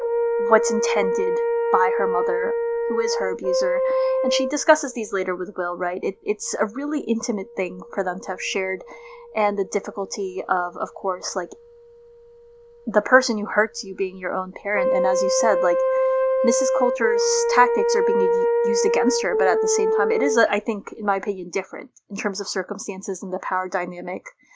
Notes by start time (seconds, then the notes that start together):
0.00 A#4
3.43 C5
4.56 A#4
14.74 C5
17.00 A#4
19.29 A4